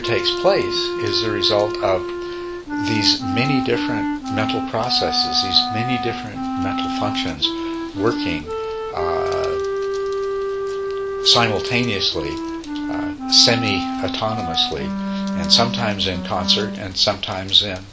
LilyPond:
\new Staff \with { instrumentName = "clarinet" } { \time 4/4 \tempo 4 = 114 f'1~ | f'4 d'4 c'4 d'4 | c'4 b2. | c'2 e'4 d'4 |
a'4 g'2.~ | g'2. e'4 | d'4 c'2 b4 | g2~ g8 fis8 g4 | }